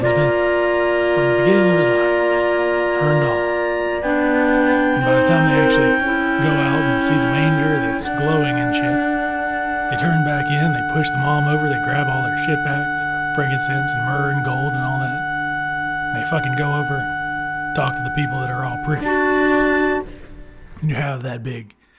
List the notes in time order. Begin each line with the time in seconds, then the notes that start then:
0.00 A#3 F4 D5 A#5
4.02 B3 D4 G5
5.01 C4 D#4 C5
5.53 A#4
6.00 C#4 E4 A4
8.02 D4 F#5
10.04 D3
19.00 D4 F#4 A5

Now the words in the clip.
He's been, from the beginning of his life, turned off. And by the time they actually go out and see the manger that's glowing and shit. They turn back in, they push the mom over, they grab all their shit back, the frankincense and myrrh and gold and all that. They fucking go over and talk to the people that are all pretty. And you have that big